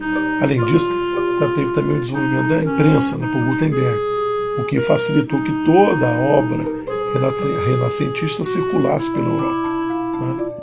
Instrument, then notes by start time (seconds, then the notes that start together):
clarinet
0.00 D#4
0.55 F4
2.11 D#4
2.62 C#4
3.18 D#4
3.68 G#4
4.73 A#4
5.25 D#4
6.87 G#4
8.41 F#4
8.95 E4